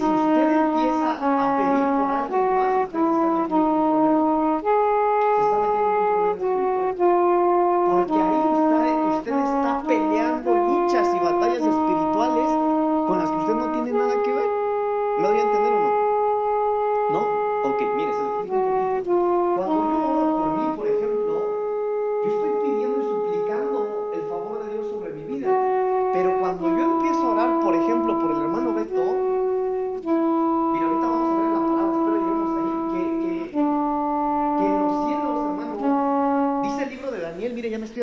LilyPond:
\new Staff \with { instrumentName = "saxophone" } { \time 4/4 \tempo 4 = 52 dis'4 cis'4 fis'8 e'8 dis'4 | gis'4. fis'8 f'4 dis'4 | cis'8 dis'8 f'4 dis'2 | gis'1 |
fis'8 f'8 dis'4 gis'2~ | gis'2 fis'4 e'4~ | e'4 fis'4 e'2~ | e'4 d'2 cis'4 | }